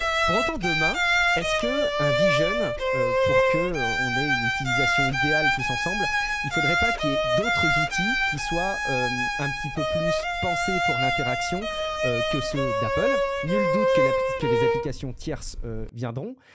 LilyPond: \new Staff \with { instrumentName = "violin" } { \time 4/4 \tempo 4 = 129 e''4~ e''16 g''8. f''4 dis''8 d''8~ | d''2 c''2 | g''2 f''4 g''4 | gis''2 f''4 dis''4 |
f''4 g''4 gis''2~ | gis''4 dis''4 f''2~ | f''4 dis''2 cis''4~ | cis''4 c''2 ais'4 | }